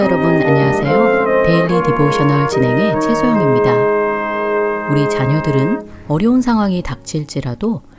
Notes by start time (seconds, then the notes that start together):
0.00 C4 D#4 G4 D#5
0.42 A#3 D4
0.84 A3 C4 C5 F5
1.26 D#5
1.68 A#3 F4 A#4 C#5
2.08 G#3
2.50 G3 D#4 D#5
2.92 D#3 C#5
3.34 G#3 G#4 C5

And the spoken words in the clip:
여러분 안녕하세요. Daily Devotional 진행의 최소영입니다. 우리 자녀들은 어려운 상황이 닥칠지라도